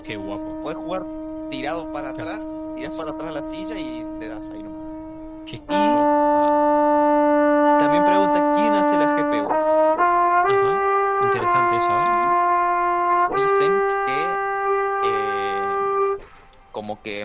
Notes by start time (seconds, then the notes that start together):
0.00 D#4
5.68 D4
9.50 D#4
9.98 F4
10.44 G4
11.40 F4
13.32 G4